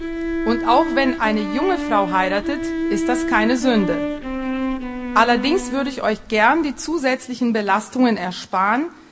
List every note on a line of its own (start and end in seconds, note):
0.00 1.20 E4
1.22 2.42 D4
2.42 3.61 E4
3.61 4.21 D4
4.22 4.80 C4
4.80 6.00 B3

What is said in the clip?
Und auch wenn eine junge Frau heiratet, ist das keine Sünde. Allerdings würde ich euch gern die zusätzlichen Belastungen ersparen,